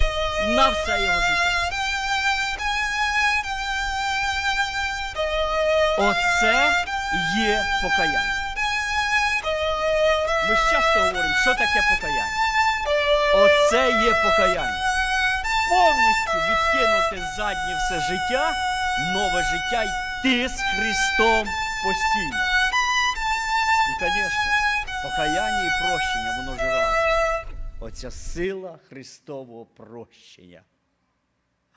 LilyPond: \new Staff \with { instrumentName = "violin" } { \time 4/4 \tempo 4 = 70 dis''4 f''4 g''4 gis''4 | g''2 dis''4 f''4 | g''2 gis''4 dis''4 | e''4 fis''8 gis''8 a''4 d''4 |
e''4 fis''4 a''4 e''4 | fis''1 | g''4 a''4 fis''8 b''8 a''4 | gis''4 fis''2 e''4 | }